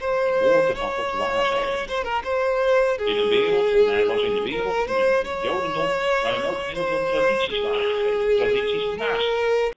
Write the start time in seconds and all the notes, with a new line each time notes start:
0.00 C5
0.75 C#5
1.88 C5
2.04 A#4
2.24 C5
2.98 G#4
4.51 A#4
4.88 C5
5.24 C#5
6.74 C5
7.49 G#4
8.97 A#4